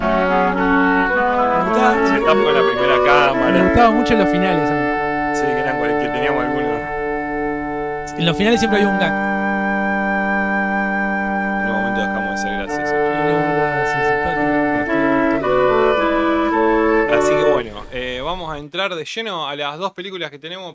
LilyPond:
<<
  \new Staff \with { instrumentName = "flute" } { \time 4/4 \tempo 4 = 109 fis'8 gis'8 a'4 b'4 cis''4~ | cis''4 d''4 e''4 fis''4~ | fis''1~ | fis''2.~ fis''8 g''8~ |
g''1~ | g''2. fis''4~ | fis''2. e''4 | d''2 cis''4 d''4 | }
  \new Staff \with { instrumentName = "oboe" } { \time 4/4 cis'4 fis'4. e'4 a'8 | cis''4. b'8 a'2~ | a'1~ | a'2.~ a'8. ais'16~ |
ais'1~ | ais'2. a'4~ | a'1 | b'2 a'2 | }
  \new Staff \with { instrumentName = "clarinet" } { \time 4/4 a8 b8 cis'4 b4 a8 cis'8 | fis'8 g'8 fis'4 e'4 d'4~ | d'1~ | d'1~ |
d'1~ | d'1~ | d'2. e'4 | fis'4 e'2 fis'4 | }
  \new Staff \with { instrumentName = "bassoon" } { \time 4/4 fis2 gis4 a4 | ais4 b4 cis'4 d'4~ | d'4 d2.~ | d2.~ d8. g16~ |
g1~ | g2. d4~ | d2 d'4 cis'4 | b8 a8 gis4 a4 d4 | }
>>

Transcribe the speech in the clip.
Me gustaba. el me- setup me- con la primera me cámara. gustaban mucho los finales a mí. Sí, que eran que teníamos algunos. En los finales siempre había un gag. En un momento dejamos de ser graciosos, chicos. En un momento, sí, sí. Todo tiene, tiene- todo tiene un límite. Así que bueno, eh, vamos a entrar de lleno a las dos películas que tenemos